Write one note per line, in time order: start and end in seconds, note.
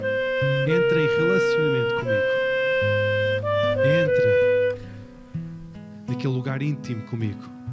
0.00 0.68 C5
0.68 2.04 A#4
2.05 3.41 C5
3.42 3.76 D5
3.76 4.06 C5
4.06 4.74 B4